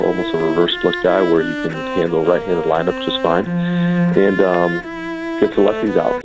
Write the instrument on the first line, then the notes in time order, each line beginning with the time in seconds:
cello
0.00 E4
0.71 F4
1.05 E4
1.36 D4
1.73 C4
2.06 A#3
2.75 C4
3.45 F3
4.15 F4
4.84 E4
5.54 A3
5.87 B3